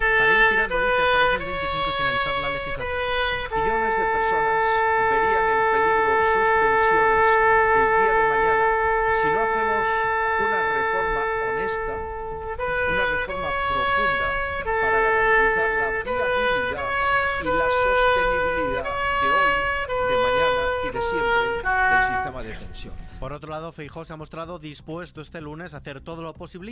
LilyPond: \new Staff \with { instrumentName = "oboe" } { \time 4/4 \tempo 4 = 86 a'4 b'4 cis''2 | b'4 a'2.~ | a'1~ | a'1~ |
a'2 b'4 cis''4~ | cis''4 a'2 b'4 | cis''4 b'2 cis''4~ | cis''8 b'4. ais'4 fis'4 | }